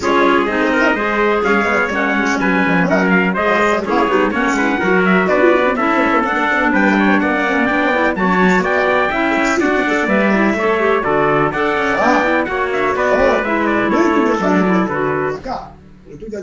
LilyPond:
<<
  \new Staff \with { instrumentName = "trumpet" } { \time 4/4 \tempo 4 = 125 cis''4 dis''2 f''4 | fis''4 gis''4 fis''8 f''8 dis''4 | cis''4 fis''4. e''8 d''4 | e''4 fis''4 g''4 fis''4 |
g''4 a''4 g''2 | fis''4 e''2 d''4 | fis''4 g''4 fis''8 e''8 d''4 | e''8 d''8 cis''4 d''4 b'4 | }
  \new Staff \with { instrumentName = "trumpet" } { \time 4/4 gis'4. ais'8 c''4 cis''4~ | cis''4 b'4 ais'4 c''4 | gis'4 cis''8 b'8 ais'4 b'4 | a'2 b'8 cis''8 d''4~ |
d''4 cis''4 d''4 e''4 | d''2 cis''4 a'4 | d''2 cis''4 b'4~ | b'4 a'2. | }
  \new Staff \with { instrumentName = "clarinet" } { \time 4/4 f'4 dis'4 gis'2 | cis'2. gis'4 | e'8 dis'8 cis'4 fis'2 | e'4 d'2~ d'8 cis'8 |
d'8 e'8 fis'2 e'4 | fis'8 a'8 b'8 e'8 a'8 g'8 fis'4 | a'4 d'8 e'8 fis'2 | e'2 d'8 e'8 fis'4 | }
  \new Staff \with { instrumentName = "cello" } { \time 4/4 cis'4 c'4 gis4 cis'8 b8 | ais8 gis8 fis8 f8 fis4 gis4 | cis'8 b8 ais8 gis8 fis4 b4 | cis'4 d'4 g4 ais4 |
b4 fis4 b4 cis'4 | d'4 g4 a4 d4 | d'8 cis'8 b4 ais4 b8 a8 | gis4 a4 fis4 d4 | }
>>